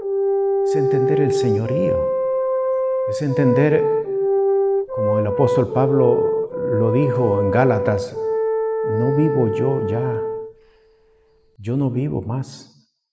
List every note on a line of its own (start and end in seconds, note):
0.00 1.62 G4
1.63 3.25 C5
3.27 3.66 B4
3.66 4.04 A4
4.04 4.85 G4
4.88 5.26 C5
5.26 5.66 B4
5.68 6.49 A4
6.50 8.12 B4
8.12 10.56 A4